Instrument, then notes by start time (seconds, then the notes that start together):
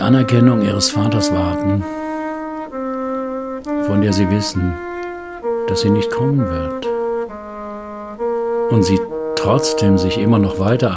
bassoon
0.00 C4
0.90 D4
1.79 D#4
2.70 C4
3.64 D4
4.06 D#4
4.53 F4
5.41 A#3
6.37 C4
6.81 A#3
7.27 G#3
8.17 A#3
9.07 D#3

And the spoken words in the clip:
Anerkennung Ihres Vaters warten, von der Sie wissen, dass sie nicht kommen wird. Und Sie trotzdem sich immer noch weiter